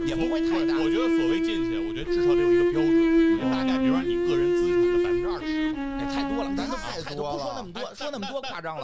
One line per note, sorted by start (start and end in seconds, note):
0.00 2.02 E4
2.06 2.73 F4
2.74 3.39 E4
3.39 4.03 C4
4.03 5.37 F4
5.41 5.74 D#4
5.74 6.75 C#4